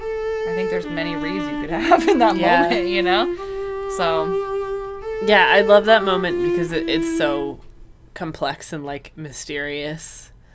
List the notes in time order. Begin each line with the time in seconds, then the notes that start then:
0.00 A4
0.83 D4
1.69 E4
2.55 F4
3.37 G4
5.02 A4
5.86 G4
6.26 F4
6.71 E4